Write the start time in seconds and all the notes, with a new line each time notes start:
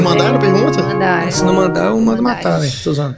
0.00 C#3 F4 G#4 C#5
1.32 D#3 D#4 F#4 A#4